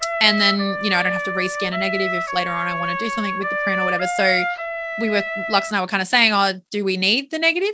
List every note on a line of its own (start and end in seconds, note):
0.00 0.58 E5
0.58 1.71 D5
1.71 2.27 E5
2.27 3.42 C#5
3.42 3.99 D5
3.99 4.57 F5
4.57 5.71 E5